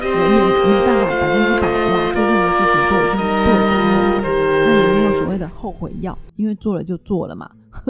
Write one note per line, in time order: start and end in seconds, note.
0.00 0.54 C4
0.00 1.06 G4
0.00 2.14 C5
0.00 1.05 D#5
0.57 1.07 A#3
1.07 2.13 A3
1.07 3.18 F4
1.07 1.61 F5
1.61 2.13 D#5
2.13 3.17 A#3
2.13 5.30 A#4
2.13 3.16 D5
3.16 4.23 G3
3.16 3.72 D#4
3.16 4.22 D#5
3.73 4.24 F4
4.23 5.29 D#3
4.23 5.29 G4
4.23 5.28 C5